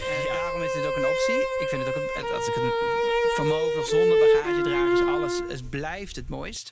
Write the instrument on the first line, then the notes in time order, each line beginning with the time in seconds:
violin
0.00 C5
2.21 A#4
3.88 A4
4.44 F4